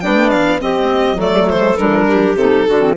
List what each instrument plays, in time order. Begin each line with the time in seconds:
0.00 bassoon B3, clarinet D4 D5, violin G5
0.30 violin F5
0.59 clarinet C4 G4, bassoon C4, violin D#5
1.15 bassoon F#3, clarinet A3 A4, violin D5
1.49 violin C5
1.76 bassoon G3, clarinet D4, violin A#4
2.08 clarinet G4
2.34 bassoon C3, clarinet D#4, violin A4
2.67 bassoon D3, clarinet D4 F#4
2.80 clarinet C4